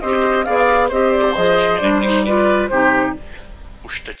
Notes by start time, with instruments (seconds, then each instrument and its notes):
0.00 bassoon C4, clarinet G4, oboe C5, flute D#5
0.44 bassoon B3, clarinet G#4, oboe D5, flute F5
0.88 bassoon C4, clarinet G4, oboe C5, flute D#5
1.11 flute D5
1.35 bassoon F3, clarinet G#4, flute D#5
1.79 bassoon G3, clarinet D4, flute D5
2.02 clarinet D#4, flute C5
2.25 clarinet F4, oboe B4, flute D5
2.68 bassoon C3, clarinet D#4, oboe G4, flute C5